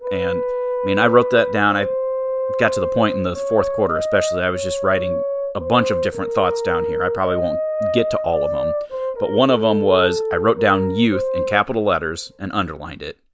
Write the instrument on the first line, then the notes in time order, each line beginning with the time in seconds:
horn
0.00 B4
1.67 C5
3.32 C#5
3.86 D#5
4.45 C#5
5.57 C5
6.11 A#4
7.22 D#5
8.32 D5
8.89 C5
9.16 A#4
9.45 A4
10.55 A#4
11.10 C5